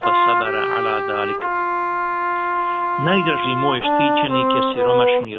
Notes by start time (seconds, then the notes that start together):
0.02 F4
0.44 G4
1.41 F4
3.82 D4
4.29 C4
4.75 B3